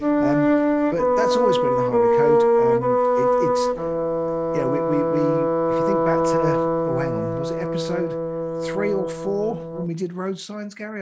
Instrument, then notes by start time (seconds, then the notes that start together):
bassoon
0.00 D4
0.97 B3
1.90 A#3
2.80 B3
3.75 E3